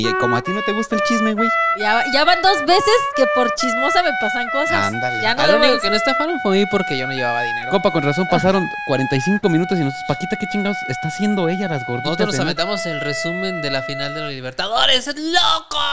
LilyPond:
\new Staff \with { instrumentName = "trumpet" } { \time 4/4 \tempo 4 = 134 fis'4 cis''4 d''4 e''4 | fis''4 e''8 d''8 cis''4 d''4 | e''4 fis''4 e''4 fis''4 | d''4 e''4 fis''2 |
gis''4 fis''2 gis''4~ | gis''4 fis''2.~ | fis''1 | e''1 | }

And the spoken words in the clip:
Y como a ti no te gusta el chisme, güey. Ya, ya van dos veces que por chismosa me pasan cosas. Ándale. Ya no Al debo único que no estafaron fue a mí porque yo no llevaba dinero. Compa, con razón pasaron 45 minutos y nosotros, Paquita, ¿qué chingados está haciendo ella las gorditas? Nosotros nos aventamos el resumen de la final de los Libertadores. ¡Es loco!